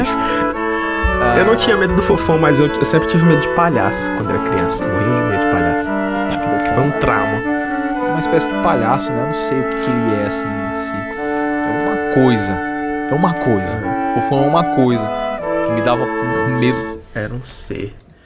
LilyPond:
<<
  \new Staff \with { instrumentName = "flute" } { \time 4/4 \tempo 4 = 113 a'8 b'8 cis''4 d''8 e''8 b'4~ | b'4 cis''4 b'2 | a'4 d''4 f''4 e''8 f''16 e''16 | f''4 e''4 fis''2 |
e''1~ | e''4 fis''2.~ | fis''2 g''4 fis''4 | e''4 d''4 cis''2 | }
  \new Staff \with { instrumentName = "oboe" } { \time 4/4 e'4 a'2 gis'8 a'8 | b'4. a'4. gis'4 | e'4 a'2 ais'4 | a'2. b'4~ |
b'4 a'2.~ | a'1~ | a'1 | b'4 a'8 gis'8 a'2 | }
  \new Staff \with { instrumentName = "clarinet" } { \time 4/4 cis'8 d'8 e'4 fis'2 | e'2 fis'4 e'8 d'8 | cis'4 d'2.~ | d'4 cis'4 d'2~ |
d'2 cis'2~ | cis'4 d'2.~ | d'2 e'4 d'4 | b4 e'2. | }
  \new Staff \with { instrumentName = "bassoon" } { \time 4/4 a,4 a8 gis8 fis4 e8 fis8 | gis8 e8 a4 e4 fis4 | a,4 f8 e8 d4 g4 | d4 a4 d'8 cis'8 b8 a8 |
g4 a2.~ | a4 d2.~ | d4 d'4 cis'4 d'4 | gis4 e4 a2 | }
>>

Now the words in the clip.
bicho. Eu não tinha medo do fofão, mas eu, eu sempre tive medo de palhaço quando era criança. Morria de medo de palhaço. É, Acho que fofão foi um é- trauma. uma espécie de palhaço, né? Eu não sei o que, que ele é assim em si. É uma coisa. É uma coisa. Fofão é uma coisa que me dava um medo. Era um ser.